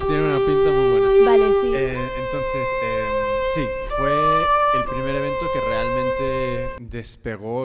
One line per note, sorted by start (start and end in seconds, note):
0.00 1.91 G4
1.94 3.88 C5
3.89 4.86 D5
4.86 6.78 C5